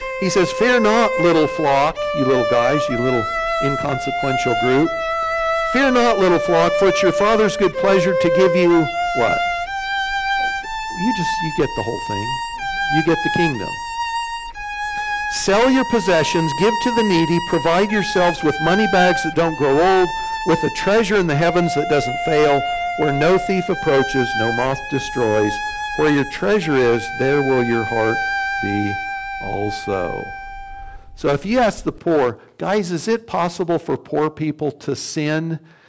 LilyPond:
\new Staff \with { instrumentName = "violin" } { \time 4/4 \tempo 4 = 62 c''2 d''4 e''4 | f''4 e''4 d''2 | c''4 f''4 g''4 a''4 | ais''4 g''8 gis''8 ais''4 gis''4 |
ais''2~ ais''8 gis''8 g''4 | a''2 f''2~ | f''8 g''4 gis''2 g''8~ | g''1 | }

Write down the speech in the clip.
He says, Fear not, little flock, you little guys, you little inconsequential group. Fear not, little flock, for it's your Father's good pleasure to give you what? You just, you get the whole thing. You get the kingdom. Sell your possessions, give to the needy, provide yourselves with money bags that don't grow old, with a treasure in the heavens that doesn't fail, where no thief approaches, no moth destroys. Where your treasure is, there will your heart be also. So if you ask the poor, guys, is it possible for poor people to sin